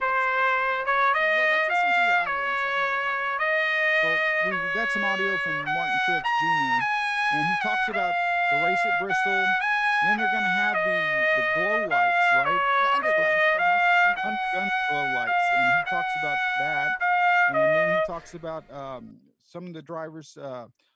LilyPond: \new Staff \with { instrumentName = "trumpet" } { \time 4/4 \tempo 4 = 106 c''4. cis''8 dis''4 f''4 | cis''2 dis''2 | cis''2 fis''4 ais''4 | gis''4. fis''8 f''2 |
fis''4 gis''4 fis''4 dis''4~ | dis''4 f''4 cis''4 dis''4 | f''4 fis''2 f''4 | fis''2 f''4 dis''4 | }